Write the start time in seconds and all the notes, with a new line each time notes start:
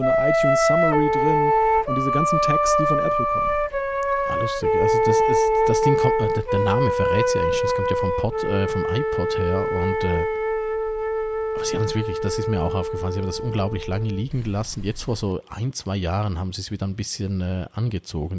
0.00 E5
0.91 A4
1.85 D5
3.71 C#5
4.62 A4
6.46 B4
8.27 A4